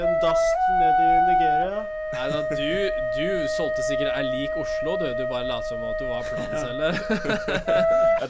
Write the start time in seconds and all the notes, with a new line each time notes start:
0.00 E5
0.55 F#5
1.64 D#5
7.65 E5